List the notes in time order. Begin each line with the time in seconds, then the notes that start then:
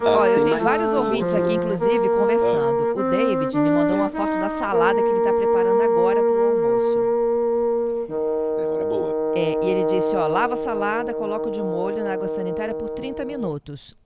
0.00 A#3
0.58 A3
1.19 F3
1.79 A#3
2.95 C4
3.52 D4
4.13 D#4
4.70 A#3
8.07 D#3